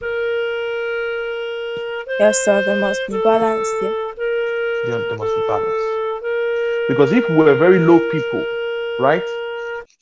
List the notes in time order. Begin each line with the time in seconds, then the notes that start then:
0.00 A#4
2.06 C5
3.10 A4
4.17 A#4
5.18 A4
6.21 A#4